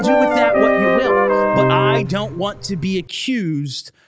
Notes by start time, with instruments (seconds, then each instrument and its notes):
0.00 tuba B3, trombone D4, horn D5
0.06 trumpet G5
0.30 trumpet F5
0.52 tuba C4, trombone G4, trumpet D#5
0.81 horn C5
1.02 tuba G3, trombone F4, horn B4, trumpet D5
1.28 trombone D#4, trumpet C5
1.53 tuba C3, horn G4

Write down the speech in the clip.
do with that what you will. But I don't want to be accused